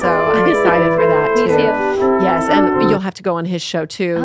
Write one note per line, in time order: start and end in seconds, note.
0.00 0.25 B3
0.00 0.52 F4
0.00 0.25 G#4
0.00 0.97 D5
0.25 0.47 A3
0.25 0.50 A4
0.47 0.72 G#3
0.47 1.50 E4
0.47 1.25 B4
0.76 0.96 E3
0.96 1.46 A3
0.96 1.47 C5
1.25 1.75 A4
1.47 1.98 B3
1.47 1.96 D4
1.47 1.97 B4
1.75 2.23 G4
1.96 2.49 C4
1.96 2.45 E4
1.96 2.98 A4
2.23 2.35 F#4
2.36 2.49 E4
2.46 2.71 D4
2.46 2.74 D4
2.46 2.98 F#4
2.71 2.98 D3
2.71 2.96 C4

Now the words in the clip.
So I'm excited for that Me too. too. Yes, and you'll have to go on his show too.